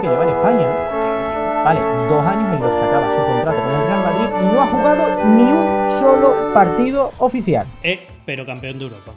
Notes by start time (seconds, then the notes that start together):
0.00 E3 B3 G#4 E5
0.89 A3 C#4 A4
1.32 D4
1.74 C#4
2.58 A#3 D4 F4 D5
3.02 G4
3.46 A3 E4 A4 C#5
3.89 G3
4.30 F#3 D4 D5
4.75 C5
5.16 G3 G4 B4
6.03 D3 A4
6.44 F#4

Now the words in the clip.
que lleva en España, ¿no? Claro, claro. Vale, dos años en los que acaba su contrato con el Real Madrid y no ha jugado ni un solo partido oficial. Eh, pero campeón de Europa.